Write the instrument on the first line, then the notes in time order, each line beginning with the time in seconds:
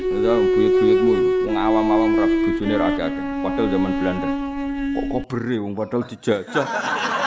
viola
0.00 F#4
1.48 E4
2.64 D4
3.00 C#4